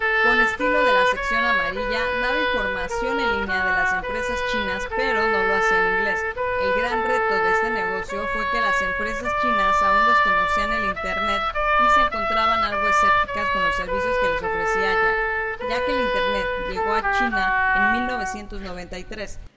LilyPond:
\new Staff \with { instrumentName = "oboe" } { \time 4/4 \tempo 4 = 104 a'4 b'4 cis''4 b'4~ | b'4 ais'4 fis'4 b'4~ | b'8 a'2~ a'8 b'4 | a'2 cis''2 |
d''2. e''4 | d''4 e''4 d''4 cis''4 | b'4 a'2 b'4~ | b'4 a'8 g'8 fis'2 | }